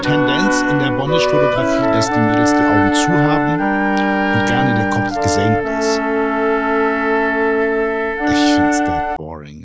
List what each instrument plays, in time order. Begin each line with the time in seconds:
0.00 bassoon B2, clarinet D4, oboe F#4, flute B4
1.02 bassoon B3, clarinet F#4, oboe B4
1.08 flute D5
1.55 bassoon C#4, clarinet E4, flute E5
1.81 oboe A4
2.05 clarinet D4, bassoon D4, flute F#5
3.06 bassoon D3
3.57 bassoon G3, oboe A#4, flute G5
5.10 bassoon D3, oboe A4, flute F5
5.61 bassoon A3, clarinet C#4, flute E5
8.16 bassoon D4, clarinet D4, flute F#5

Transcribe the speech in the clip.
Tendenz in der Bondage-Fotografie, dass die Mädels die Augen zu haben und gerne der Kopf gesenkt ist. Ich finde es dead boring